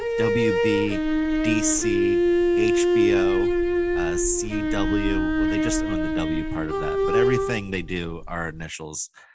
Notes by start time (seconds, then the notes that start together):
0.00 A#4
0.90 D#4
1.80 F4
4.48 D#4
6.69 G4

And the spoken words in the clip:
WB, DC, HBO, uh, CW. Well, they just own the W part of that, but everything they do are initials.